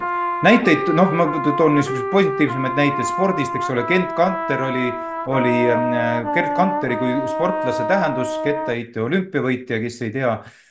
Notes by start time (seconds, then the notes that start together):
0.00 F4
0.64 G4
1.26 F4
1.86 G4
2.48 F4
3.73 E4
5.31 D#4
6.23 D4
6.87 D#4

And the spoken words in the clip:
Näiteid, noh, ma toon niisuguseid positiivsemaid näiteid spordist, eks ole, Kent Kanter oli, oli äh, Gerd Kanteri kui sportlase tähendus, kettaheite olümpiavõitja, kes ei tea,